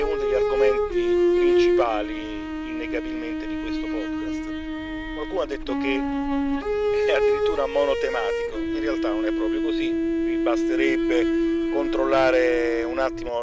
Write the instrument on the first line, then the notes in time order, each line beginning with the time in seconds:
viola
0.00 G#4
0.90 F4
1.86 D#4
5.66 C#4
6.61 G#4
7.56 A#4
8.54 E4